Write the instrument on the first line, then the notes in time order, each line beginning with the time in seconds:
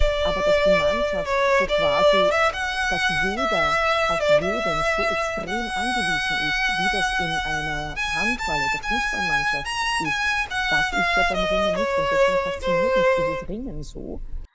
violin
0.00 D5
1.25 C#5
1.68 D5
2.31 E5
2.53 F#5
3.37 E5
4.20 D5
4.41 E5
5.46 F#5
7.95 G#5
8.38 A5
8.82 G#5
9.64 A#5
10.05 G#5
10.50 F#5
10.92 F5
11.34 D#5
11.75 C#5
12.61 C5